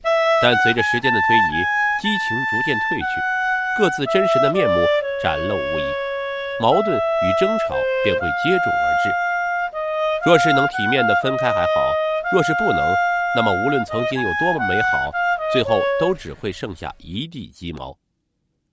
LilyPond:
\new Staff \with { instrumentName = "clarinet" } { \time 4/4 \tempo 4 = 119 e''4 fis''8 gis''8 a''4 gis''4 | a''2 fis''2 | e''4 d''4 cis''2~ | cis''4~ cis''16 e''2 c''8.~ |
c''16 f''2. dis''8.~ | dis''16 f''4 fis''8 f''8 dis''4.~ dis''16~ | dis''16 f''2.~ f''16 dis''8 | gis''4 fis''4 f''8 dis''8 cis''4 | }